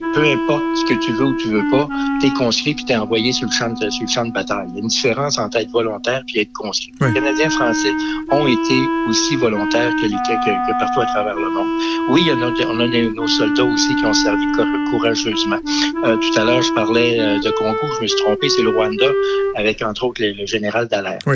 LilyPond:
\new Staff \with { instrumentName = "clarinet" } { \time 4/4 \tempo 4 = 98 e'2~ e'8 d'8 cis'4 | b1~ | b2.~ b8 dis'8~ | dis'4. e'2 dis'8~ |
dis'8 b2 e'4.~ | e'4. d'2~ d'8~ | d'4 e'8 d'8 e'2 | d'8 a'4 g'8 fis'4 g'4 | }